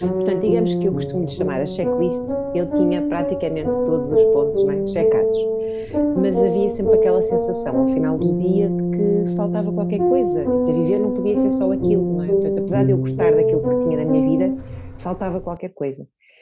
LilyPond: \new Staff \with { instrumentName = "tuba" } { \time 4/4 \tempo 4 = 132 fis4 f4 cis4 fis4 | b4 cis'4 d'4 cis'4 | b4 a4 g4 a4~ | a4 d'8 c'8 ais4 a4 |
ais4 c'4 f2~ | f2 f'4 b4~ | b4 c'4 f4 g4 | c4 a4 b4 c'4 | }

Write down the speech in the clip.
portanto, digamos que eu costumo lhe chamar a checklist, eu tinha praticamente todos os pontos, não é? Checados. Mas havia sempre aquela sensação ao final do dia de que faltava qualquer coisa, quer dizer, viver não podia ser só aquilo, não é? Portanto, apesar de eu gostar daquilo que tinha na minha vida, faltava qualquer coisa.